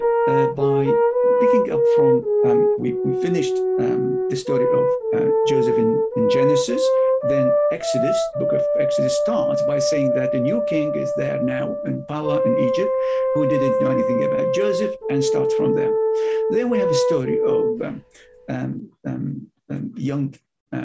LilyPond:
\new Staff \with { instrumentName = "horn" } { \time 4/4 \tempo 4 = 108 ais'4 gis'8 ais'8 b'4 ais'4 | gis'4 fis'2. | b'4 a'2 b'4 | c''4 d''4 e''4 d''4~ |
d''1~ | d''2 c''2~ | c''2. a'4~ | a'2 b'4 a'4 | }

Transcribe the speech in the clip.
uh, by picking up from um, we, we finished um, the story of uh, joseph in, in genesis then exodus book of exodus starts by saying that a new king is there now in power in egypt who didn't know anything about joseph and starts from there. Then we have a story of um, um, um, um young